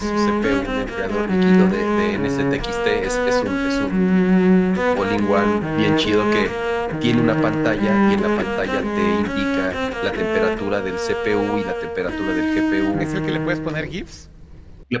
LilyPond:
\new Staff \with { instrumentName = "cello" } { \time 4/4 \tempo 4 = 139 gis4 cis'8 c'8 ais8 gis8 fis4 | gis4 cis4 ais4 b4 | cis'4 fis2 b8 ais8 | gis4 dis4 gis4 ais4 |
dis2 g4 gis8 ais8 | c'8 gis4 cis'4 c'8 ais8 a8~ | a8 ais2.~ ais8 | dis'2 dis2 | }